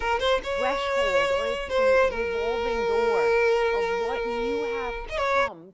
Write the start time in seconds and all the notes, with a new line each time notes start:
0.00 A#4
0.19 C5
0.43 C#5
1.69 C5
2.10 A#4
5.09 D#5
5.17 C#5